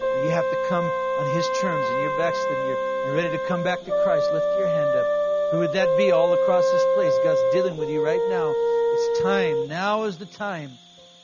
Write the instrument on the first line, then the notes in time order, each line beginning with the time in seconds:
horn
0.00 C5
3.88 D5
5.78 C5
7.77 A#4